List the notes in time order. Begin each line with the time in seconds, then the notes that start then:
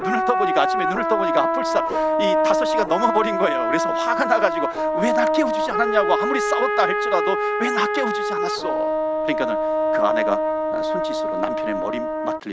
0.00 F#4
0.96 E4
1.92 D#4
2.88 E4
4.75 D#4
5.72 G#4
8.59 D#4